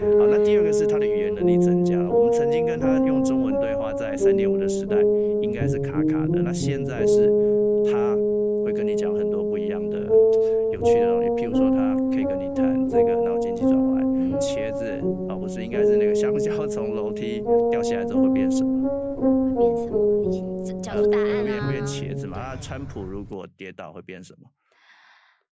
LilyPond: \new Staff \with { instrumentName = "tuba" } { \time 4/4 \tempo 4 = 86 gis2 f4 ais4 | c'4 cis'4 g4 gis4 | cis8 dis8 f8 cis8 gis2~ | gis2~ gis8 a4 ais8~ |
ais8 c'4 cis'8 c'8 ais4 c'8~ | c'8 cis'4 fis4 gis4.~ | gis4 ais4 c'4 cis'8 c'8 | ais8 gis8 fis4 gis4 cis4 | }